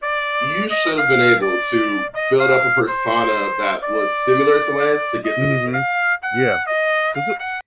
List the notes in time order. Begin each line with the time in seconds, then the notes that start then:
0.01 D5
0.69 D#5
0.97 F5
1.41 D5
2.13 D#5
2.38 F5
2.87 C5
3.81 D5
5.23 D#5
5.72 F5
6.22 F#5
6.66 D#5
7.14 F5
7.39 F#5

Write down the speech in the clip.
You should have been able to build up a persona that was similar to Lance to get to mm-hmm. this. Yeah, because